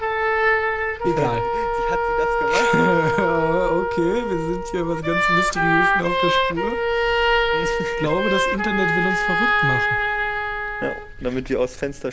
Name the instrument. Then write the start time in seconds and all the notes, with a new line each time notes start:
oboe
0.00 A4
0.99 A#4
5.02 D5
5.54 G4
6.03 C5
6.56 A#4
8.08 C5
8.57 G#4